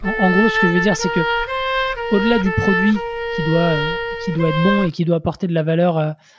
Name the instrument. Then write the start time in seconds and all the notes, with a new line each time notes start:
oboe
0.04 A4
0.98 A#4
1.47 C5
1.96 A#4
2.44 A4
2.94 A#4
4.38 C5